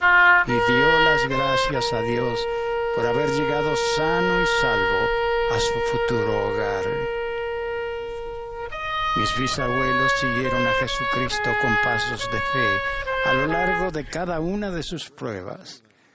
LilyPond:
\new Staff \with { instrumentName = "oboe" } { \time 4/4 \tempo 4 = 138 f'4 ais'2 c''4 | ais'1~ | ais'1~ | ais'1~ |
ais'1 | dis''2 cis''2 | c''4 cis''4 gis'2 | cis''2 c''4 gis'4 | }